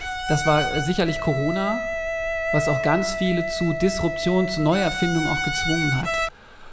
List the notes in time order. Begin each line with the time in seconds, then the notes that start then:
0.00 F#5
1.05 E5
4.71 F#5
6.05 E5